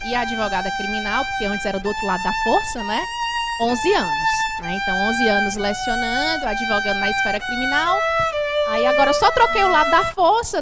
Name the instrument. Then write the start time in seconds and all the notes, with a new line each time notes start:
violin
0.00 G5
1.84 A5
2.78 A#5
3.68 A5
4.62 G5
5.58 F#5
6.46 G5
7.41 F#5
7.85 E5
8.32 D5
9.21 E5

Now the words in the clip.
e advogada criminal, porque antes era do outro lado da força, né? 11 anos. Né? Então, 11 anos lecionando, advogando na esfera criminal. Aí agora só troquei o lado da força,